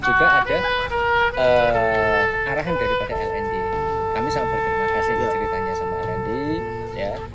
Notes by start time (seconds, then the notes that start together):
0.02 F#4
0.45 B4
0.90 A#4
1.32 B4
1.73 A4
2.66 B4
3.10 A4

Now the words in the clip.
juga ada eh, arahan daripada LND. Kami sangat berterima kasih Ya. ceritanya sama LND ya,